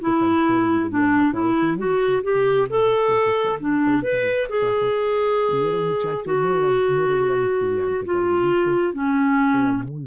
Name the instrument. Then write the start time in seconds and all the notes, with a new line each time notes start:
clarinet
0.00 E4
0.90 D4
1.32 E4
1.77 F#4
2.23 G4
2.69 A4
3.59 D4
4.02 B4
4.49 G#4
6.25 F#4
8.05 F4
8.93 C#4